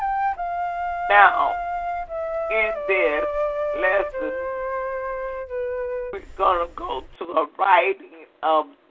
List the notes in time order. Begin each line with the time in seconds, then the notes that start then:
0.00 G5
0.36 F5
2.07 E5
2.75 D5
4.12 C5
5.47 B4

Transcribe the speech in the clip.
Now, in this lesson, we're going to go to a writing of